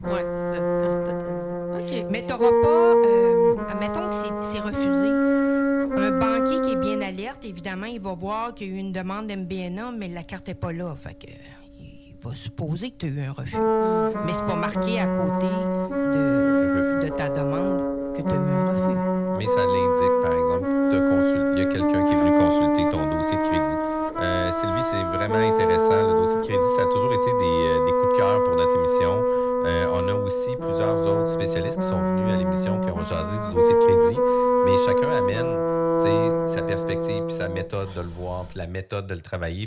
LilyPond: \new Staff \with { instrumentName = "bassoon" } { \time 4/4 \tempo 4 = 51 f2 ais4 gis4 | cis'4 c'4 cis'2~ | cis'2.~ cis'8 a8 | gis8 fis4 cis'4 cis4 fis8~ |
fis8 b4 cis'4 d'4 dis'8~ | dis'8 e'4 a4 b4.~ | b2 e4 fis4 | gis8 ais8 b4 e2 | }